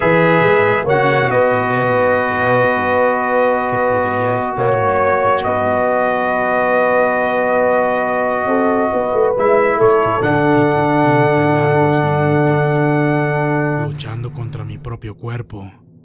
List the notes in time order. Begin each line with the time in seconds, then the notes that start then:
0.00 E3 G#4 B4 E5
0.42 G#3
0.83 A#3 F#4 C#5 F#5
1.29 B3 B4 D#5
4.57 A#3 C#5
5.43 B3 B4 D#5
8.45 C4 A4
8.91 B3 B4
9.12 A3
9.37 G#3 E4 E5
9.75 A3 A4 C#5
10.20 D3 D4 F#5